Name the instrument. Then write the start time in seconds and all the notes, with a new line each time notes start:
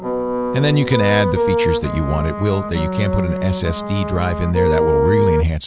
bassoon
0.00 B2
0.89 B3
1.34 A#3
1.81 G#3
2.73 F#3
3.62 G#3
4.53 A#3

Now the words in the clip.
And then you can add the features that you want. It will that you can put an SSD drive in there that will really enhance